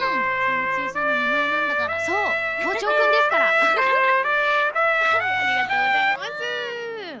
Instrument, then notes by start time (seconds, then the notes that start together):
trumpet
0.00 C5
0.94 D5
1.87 E5
2.86 D5
3.30 E5
3.77 C5
4.24 D5
4.74 E5
5.20 F#5
5.69 G5